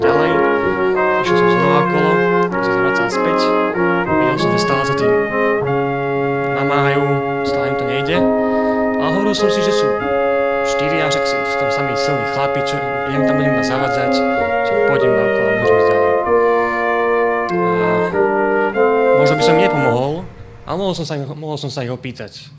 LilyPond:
<<
  \new Staff \with { instrumentName = "trumpet" } { \time 4/4 \tempo 4 = 96 ais'4. c''8 cis''4 c''4 | ais'4 gis'4 ais'8 c''8 cis''4 | dis''4 f''2.~ | f''4 dis''2. |
f''1~ | f''4 dis''4 f''2 | dis''2 d''2 | c''4 ais'4 f''2 | }
  \new Staff \with { instrumentName = "horn" } { \time 4/4 f'4 fis'4 gis'8 ais'8 gis'4 | fis'8. f'16 dis'4 f'8 fis'8 gis'4~ | gis'1~ | gis'2. c''4 |
cis''1~ | cis''4 dis''4 cis''2~ | cis''4 c''4 ais'2 | a'4 ais'4 c''4 ais'4 | }
  \new Staff \with { instrumentName = "trombone" } { \time 4/4 cis'4. dis'8 f'2 | cis'4 c'4 cis'8 dis'8 gis8 cis'8~ | cis'8 c'8 cis'2.~ | cis'4 dis'2 gis'4~ |
gis'1~ | gis'2. ais'4~ | ais'4 f'2.~ | f'8 dis'8 d'4 c'4 d'4 | }
  \new Staff \with { instrumentName = "tuba" } { \time 4/4 ais8 gis8 fis4 f2 | fis2 f8 dis8 f8 cis8 | gis4 cis2. | cis'4 c'2 gis4 |
cis'1~ | cis'4 c'4 cis'8 c'8 ais8 gis8 | g4 a4 ais2 | f4 g4 a4 ais4 | }
>>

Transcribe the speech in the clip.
ďalej, išiel som znova okolo, keď som sa vracal späť, videl som, že stále sa tým namáhajú, stále im to nejde, ale hovoril som si, že sú štyria, však sú tam sami silní chlapi, čo, ja im tam budem iba zavadzať, však pôjdem okolo a môžem ísť ďalej. A možno by som im nepomohol, ale mohol som sa, mohol som sa ich opýtať,